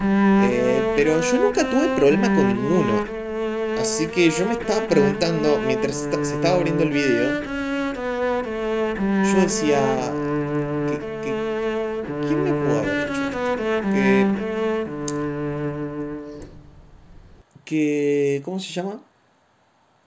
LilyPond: \new Staff \with { instrumentName = "cello" } { \time 4/4 \tempo 4 = 117 g4 a4 b4 c'4 | g4 gis4 a2 | ais4 a8 g8 a4. d8~ | d4. d'4 cis'4 b8~ |
b8 a4 g4 a4 d8~ | d4. a2 d8~ | d4 d'8 cis'8 b8 a8 g4 | a4 d2. | }